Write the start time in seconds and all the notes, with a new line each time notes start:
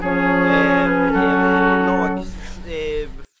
0.00 F3 C#4 G#4 C#5
0.85 B4
1.10 F#3 F#4 A4